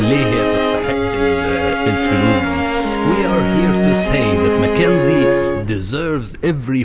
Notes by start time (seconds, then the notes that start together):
0.00 C4 D#4 G#4 D#5
0.82 C#4 F5
2.04 C4
2.42 A#3 A#4
2.83 G#3
3.26 F#3 D#5
4.02 G#3 C4 G#4
4.83 C#3 F4 C#5